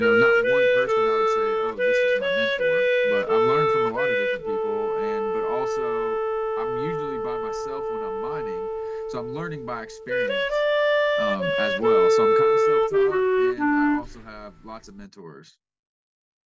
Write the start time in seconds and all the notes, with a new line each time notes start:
0.01 A#4
0.43 B4
0.87 A4
1.77 B4
2.21 C#5
2.59 B4
3.26 A4
3.95 B4
4.38 A4
10.08 B4
10.28 C#5
10.50 D5
11.39 C#5
11.81 A4
12.91 G4
13.09 F#4
13.57 D4